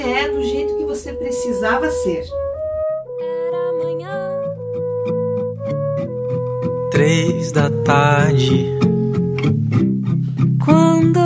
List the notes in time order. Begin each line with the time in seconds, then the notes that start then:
0.00 G#4
1.03 B4
2.28 C#5
2.53 D#5
3.05 B4
4.05 C#5
4.56 B4
5.57 C#5
6.06 B4
7.60 A#4
8.08 G#4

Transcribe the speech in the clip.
é do jeito que você precisava ser. Era amanhã. Três da tarde quando